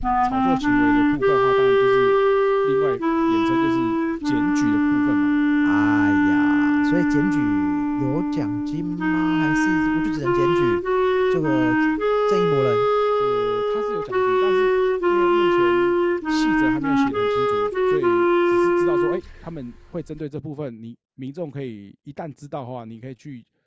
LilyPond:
\new Staff \with { instrumentName = "clarinet" } { \time 4/4 \tempo 4 = 100 b8 c'8 d'4 g'2~ | g'4 e'2 d'4~ | d'1~ | d'2. dis'4~ |
dis'4 f'4 fis'4 dis'4 | gis'2.~ gis'8 fis'8~ | fis'4 f'2 dis'4 | cis'8 gis'4 fis'8 f'2 | }